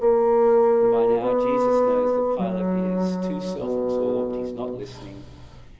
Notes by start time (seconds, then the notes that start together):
0.00 A#3
1.19 B3
2.37 F#3
3.58 B2